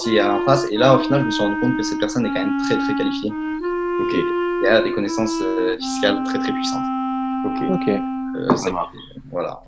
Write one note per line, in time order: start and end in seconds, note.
0.00 0.72 F4
0.72 2.16 D#4
2.18 3.26 C#4
3.26 3.59 D#4
3.59 5.03 F4
5.03 5.76 E4
5.77 8.66 C4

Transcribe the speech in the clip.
s'il y a en face. Et là, au final, je me suis rendu compte que cette personne est quand même très, très qualifiée. Ok. Il a des connaissances fiscales très, très puissantes. Ok. Ok. Euh, voilà,